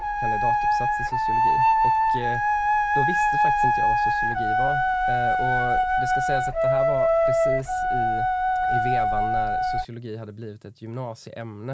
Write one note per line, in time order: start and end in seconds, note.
0.00 1.09 G#5
1.10 2.19 A5
2.19 4.33 G#5
4.33 6.51 F#5
6.52 7.61 E5
7.65 9.83 F#5